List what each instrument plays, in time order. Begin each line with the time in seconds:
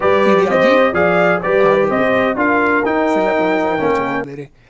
0.00 tuba G3, trombone G4, horn B4, trumpet D5
0.48 tuba C4, horn C5, trumpet D#5
0.92 tuba F3, trombone G#4, horn D5, trumpet F5
1.42 tuba G3, trombone G4, horn B4, trumpet D5
1.89 tuba C4, horn C5, trumpet D#5
2.35 tuba D4, trombone F4, horn A#4, trumpet F5
2.85 trombone D#4, tuba D#4, trumpet G5
3.78 tuba A#3, trombone C#4